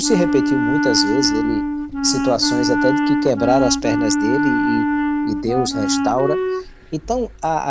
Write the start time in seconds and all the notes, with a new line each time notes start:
0.00 D4
1.89 C#4
2.38 D4
3.32 C#4
3.79 D4
5.44 B3
5.67 C#4
6.14 F#4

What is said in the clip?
se repetiu muitas vezes, ele situações até de que quebraram as pernas dele e, e Deus restaura. Então a,